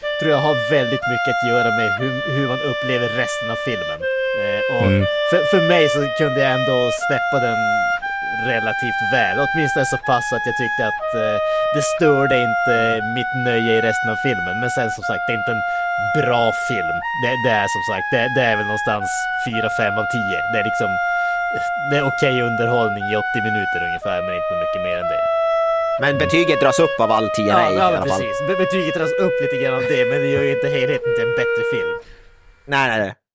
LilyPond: \new Staff \with { instrumentName = "clarinet" } { \time 4/4 \tempo 4 = 60 d''4 f''4 d''2 | c''4 d''4 dis''4 f''4 | g''2 gis''4 dis''4 | f''4 fis''2 f''4~ |
f''4 ais''4 gis''4 fis''8 f''8~ | f''2. fis''4 | dis''4 e''4 cis''4 dis''4 | cis''4 b'2 ais'4 | }